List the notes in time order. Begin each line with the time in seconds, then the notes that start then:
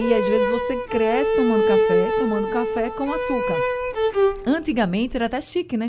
0.00 B4
0.87 A4
3.06 B4
3.94 A4
4.13 G4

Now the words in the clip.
E às vezes você cresce tomando café, tomando café com açúcar. Antigamente era até chique, né?